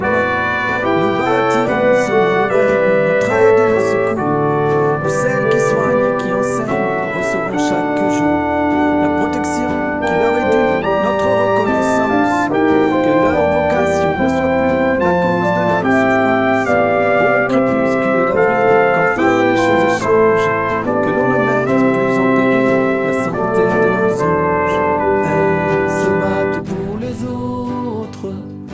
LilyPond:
<<
  \new Staff \with { instrumentName = "trumpet" } { \time 4/4 \tempo 4 = 72 d''4 g''4 fis''4 e''4~ | e''4 d''2. | e''4 fis''2. | g''4 ais''4 a''4 g''4~ |
g''2 a''4 g''4 | f''4 e''4 f''4 g''4 | c''4 d''4 e''2 | d''4 c''4 b'2 | }
  \new Staff \with { instrumentName = "horn" } { \time 4/4 b'4. cis''8 d''2 | cis''4 a'4 b'2 | a'1 | ais'8 c''8 d''4 dis''8 f''8 ais'8 c''8 |
d''4 c''4. d''8 e''4 | d''4 c''2 b'4 | a'4 g'2. | a'2 g'2 | }
  \new Staff \with { instrumentName = "trombone" } { \time 4/4 fis'4 g'8 a'8 b'8 fis'8 b'4 | a'8 g'8 fis'4 g'2 | fis'8 e'8 d'2.~ | d'4 g'4.~ g'16 f'16 g'8 f'8 |
d'8 g'8 e'4 f'4 g'4~ | g'2 a'4 g'8 f'8 | e'4 d'4 c'2 | a4 d'2. | }
  \new Staff \with { instrumentName = "tuba" } { \time 4/4 b4 e'4 b8 a8 g4 | a4 d4 g8 a8 b4 | cis'4 d'2. | ais8 a8 g4 c'8 d'8 dis'4 |
ais4 c'4 f4 c'4 | b4 c'4 a4 e'4 | a4 b4 c'2 | fis2 g2 | }
>>